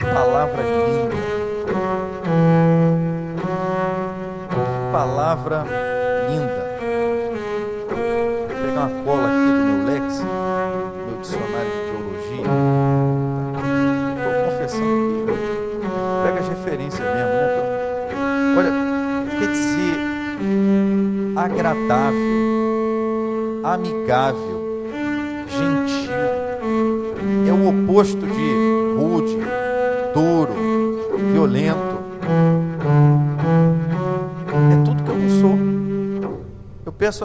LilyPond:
\new Staff \with { instrumentName = "double bass" } { \time 4/4 \tempo 4 = 53 b8 ais8 gis8 fis8 e4 fis4 | b,4 b4 ais8 gis8 ais8 c'8 | cis'4 fis4 gis4 cis4 | cis'8 b8 a8 gis8 fis4 b4 |
cis'4 d'4 g4 a4~ | a2 d'8 cis'8 b8 a8 | g4 a4 b4 a8 g8 | fis8 e8 d8 e8 fis8 d8 g4 | }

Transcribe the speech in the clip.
palavra linda. Que palavra linda. Vou pegar uma cola aqui do meu léxico, do meu dicionário de teologia. Está aqui. Eu estou confessando que a gente pega as referências mesmo, né? Pra... Olha, quer dizer agradável, amigável, gentil. É o oposto de rude, duro, violento. É tudo que eu não sou. Eu peço